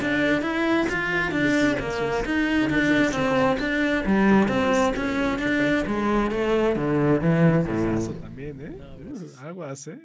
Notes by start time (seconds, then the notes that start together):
0.00 D4
0.41 E4
0.89 F4
1.31 D4
1.79 A#3
2.25 D#4
2.69 D4
3.11 C4
3.59 D4
4.05 G3
4.48 C4
4.96 C#4
5.38 D4
5.86 G#3
6.31 A3
6.75 D3
7.21 E3
7.65 A2